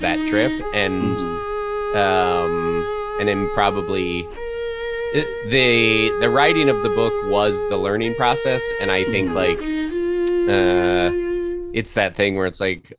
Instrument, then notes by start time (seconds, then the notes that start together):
viola
0.00 D#4
0.60 G#4
4.36 A#4
5.57 G#4
8.04 A#4
9.27 G#4
9.60 D#4
9.90 F4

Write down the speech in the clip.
that trip and Mhm. Um and then probably it- the the writing of the book was the learning process and i think Mhm. like uh it's that thing where it's like